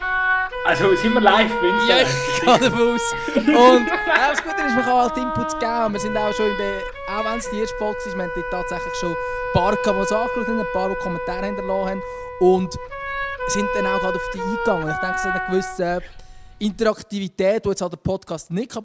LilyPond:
\new Staff \with { instrumentName = "oboe" } { \time 4/4 \tempo 4 = 121 fis'4 b'2 ais'4 | b'4 ais'2 gis'4~ | gis'4 g'4 dis'2 | b'2 cis''4 b'4~ |
b'1~ | b'1~ | b'2 cis''4 b'4~ | b'4 ais'4 fis'2 | }